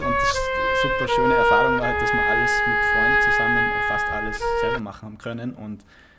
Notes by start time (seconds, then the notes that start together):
0.00 C#5
0.33 C5
1.08 A#4
1.81 G#4
4.40 A#4